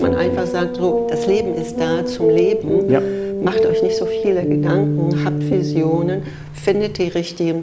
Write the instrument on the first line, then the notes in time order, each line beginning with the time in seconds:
tuba
0.00 B3
0.87 A#3
1.74 B3
2.19 A3
2.67 G3
3.51 A3
4.41 D3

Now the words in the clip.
man Definitiv. einfach sagt, so, das Leben ist da zum Leben. Ja. Macht euch nicht so viele Gedanken, habt Visionen, findet die richtigen